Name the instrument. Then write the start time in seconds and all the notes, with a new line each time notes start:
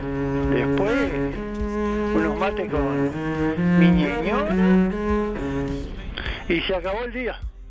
cello
0.00 C#3
0.86 C#4
1.09 C#3
1.35 G#3
2.68 C#3
3.12 D#3
3.56 F3
4.05 A#3
4.23 G#3
4.49 F#3
4.90 G#3
5.38 C#3